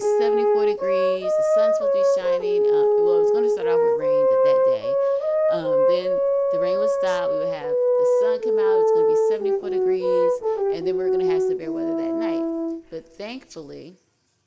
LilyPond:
\new Staff \with { instrumentName = "horn" } { \time 4/4 \tempo 4 = 150 gis'2 cis''4 dis''4~ | dis''8 cis''4 c''8 gis'2~ | gis'4 ais'4 c''2 | cis''4 dis''4 c''4 cis''4~ |
cis''2. b'4~ | b'4 a'2~ a'8 g'8 | fis'4 b'4 a'8 g'8 fis'4~ | fis'4 e'2. | }